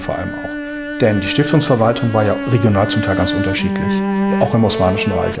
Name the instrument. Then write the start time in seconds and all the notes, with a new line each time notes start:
cello
0.00 D4
1.81 C#4
2.70 D4
3.57 G3
4.45 A3